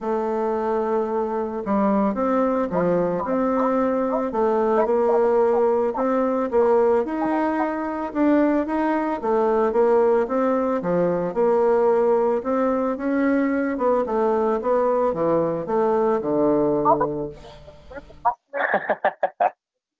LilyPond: \new Staff \with { instrumentName = "bassoon" } { \time 4/4 \tempo 4 = 111 a2. g4 | c'4 f4 c'2 | a4 ais2 c'4 | ais4 dis'2 d'4 |
dis'4 a4 ais4 c'4 | f4 ais2 c'4 | cis'4. b8 a4 b4 | e4 a4 d2 | }